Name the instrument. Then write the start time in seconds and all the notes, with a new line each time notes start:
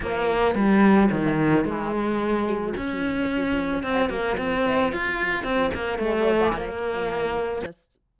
cello
0.02 A#3
0.55 G3
1.11 D#3
1.64 G#3
2.77 C#4
3.83 C4
4.09 A#3
4.37 C4
4.92 F4
5.43 C4
5.74 A#3
5.98 A3
6.53 A#3